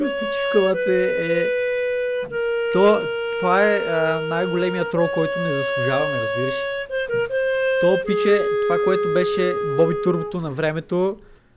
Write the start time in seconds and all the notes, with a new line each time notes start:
0.00 C#5
0.73 B4
2.30 A#4
4.95 C#5
6.89 C5
7.08 A#4
7.29 C5
8.04 G#4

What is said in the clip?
от почивка, бате, е... То, това е а, най-големият трол, който не заслужаваме, разбираш. То пиче, това, което беше Боби Турбото на времето,